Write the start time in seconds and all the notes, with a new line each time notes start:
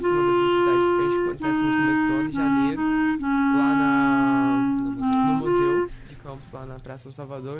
0.00 F4
1.40 D#4
2.30 C#4
2.73 D#4
3.18 C#4
4.97 C4
5.42 F4